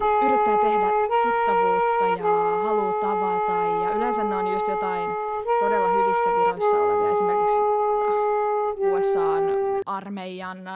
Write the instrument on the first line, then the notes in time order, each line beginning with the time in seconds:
saxophone
0.00 G#4
1.08 A#4
2.18 G#4
5.44 A#4
6.56 G#4
8.73 G4